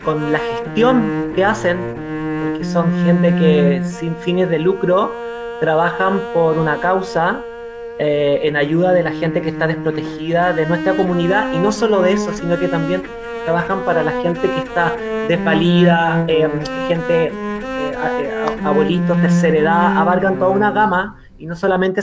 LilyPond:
\new Staff \with { instrumentName = "cello" } { \time 4/4 \tempo 4 = 92 ais4 dis4 ais,4 dis4 | f2 ais2~ | ais1~ | ais4 dis2. |
dis'4 c'4 gis4 cis'4 | ais4 b4 c'8 ais8 a8 g8 | f8 e8 d8 c'8 b8 gis8 c'8 b8 | a8 g8 f4 g4 c4 | }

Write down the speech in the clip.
con, la gestión que hacen, porque son gente que sin fines de lucro trabajan por una causa eh, en ayuda de la gente que está desprotegida de nuestra comunidad y no solo de eso, sino que también trabajan para la gente que está desvalida, em, gente, eh, eh, abuelitos, tercera edad, abarcan toda una gama y no solamente